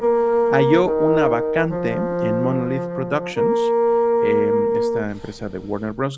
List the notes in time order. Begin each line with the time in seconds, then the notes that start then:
0.00 A#3
0.83 D#3
1.69 F3
3.35 A#3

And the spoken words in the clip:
halló una vacante en Monolith Productions, em, esta empresa de Warner Bros.